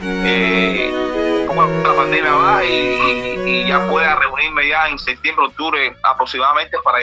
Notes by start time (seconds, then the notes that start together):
0.00 F#3 C#4 A#4 F#5
0.40 E5
0.75 B3 D#4 F#4 D#5
1.12 E4 G#4
1.48 E3 F#4 A#4 C#5
1.87 D#3
2.21 C#3 B4 D#5
2.59 B2
3.34 F#3 C#5
3.74 A#4